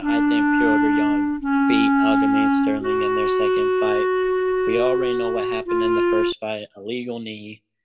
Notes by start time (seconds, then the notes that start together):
0.00 D4
1.40 C#4
2.80 F#4
5.65 F4